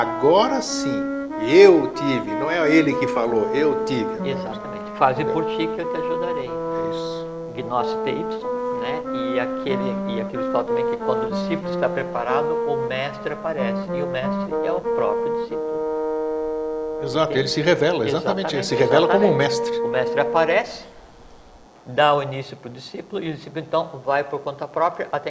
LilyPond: \new Staff \with { instrumentName = "bassoon" } { \time 4/4 \tempo 4 = 93 e'8 dis'8 cis'4 dis'4 e'8 dis'8 | cis'8 b8 a4. fis8 gis4 | a4 b4 e2 | a4 b4 c'4 g4 |
c'8 ais8 a8 g8 f4 ais4 | gis4 g8 f8 g8 dis8 ais4 | dis1~ | dis4 ais2. | }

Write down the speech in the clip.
Agora sim, eu tive, não é ele que falou, eu tive. agora. Exatamente. Faze por ti que eu te ajudarei. É isso. Gnose Y, né? E aquele e aquilo fala também que quando o discípulo está preparado, o mestre aparece. E o mestre é o próprio discípulo. Exato, Entende? ele se revela, exatamente, ele se revela como um mestre. O mestre aparece, dá o início para o discípulo e o discípulo então vai por conta própria até